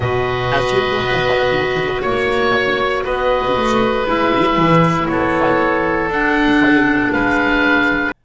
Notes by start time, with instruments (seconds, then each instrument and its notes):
0.00 double bass B2, clarinet F#4, oboe B4 D#5
1.01 double bass B3
2.01 double bass A#3, oboe C#5
3.04 double bass B3, oboe B4 D#5
3.57 double bass A3
4.06 double bass G#3, clarinet E4, oboe E5
4.56 double bass E3
5.07 double bass B3, oboe A4 C#5
6.08 double bass D4, clarinet D4, oboe F#5
7.12 double bass G#3, oboe B4 F5